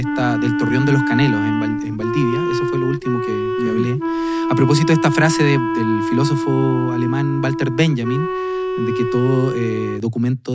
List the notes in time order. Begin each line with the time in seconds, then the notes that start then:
0.00 D4
1.98 F4
3.01 F#4
3.97 E4
8.01 F#4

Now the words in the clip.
esta, del Torreón de los Canelos en, Val- en Valdivia. Eso fue lo último que, que Mm. hablé. A propósito de esta frase de- del filósofo alemán Walter Benjamin, de que todo eh, documento